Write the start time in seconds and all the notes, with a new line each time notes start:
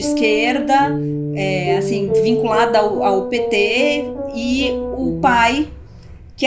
0.00 D4
0.80 D3
1.65 G3
2.08 A3
2.52 A#3
2.92 B3
3.35 A#3
3.76 B3
4.14 C#4
4.60 B3
5.00 E3
5.21 F#3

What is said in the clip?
esquerda, é, assim, vinculada ao, ao PT, e o pai que